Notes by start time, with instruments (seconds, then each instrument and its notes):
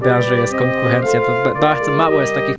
0.00 tuba G3, trombone G4, horn B4, trumpet D5
0.50 tuba C4, horn C5, trumpet D#5
1.01 tuba A3, trombone F4, trumpet F5
1.54 tuba A#3, horn A#4, trumpet D5
1.79 tuba G#3
2.04 tuba G3, trombone G4, trumpet D#5